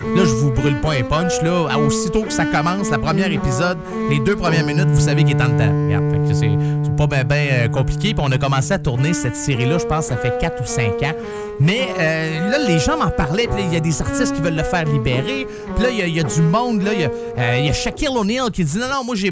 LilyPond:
\new Staff \with { instrumentName = "double bass" } { \time 4/4 \tempo 4 = 107 a4 d'8 c'8 b4 a4 | d'4 a8 g8 fis4 a4 | d1~ | d1 |
d'4 ais4 b4 ais4 | gis4 fis4 b2 | b,4 cis'4 b8 a8 gis4 | fis4 gis4 ais4 b4 | }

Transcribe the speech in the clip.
Là, je vous brûle pas un punch, là. À- Aussitôt que ça commence, la première épisode, les deux premières minutes, vous savez qu'il est en dedans. Regarde, fait que c'est pas bien ben, compliqué. Puis on a commencé à tourner cette série-là, je pense, ça fait quatre ou cinq ans. Mais euh, là, les gens m'en parlaient, puis il y a des artistes qui veulent le faire libérer. Puis là, il y, a du monde, là. Il y, a, euh, il y a Shaquille O'Neal qui dit non, non, moi, j'ai